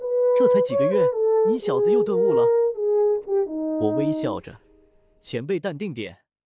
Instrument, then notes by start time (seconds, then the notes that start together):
horn
0.00 B4
0.68 C#5
0.91 B4
1.12 A4
1.62 G#4
2.06 A#4
2.74 G#4
3.26 G4
3.46 D#4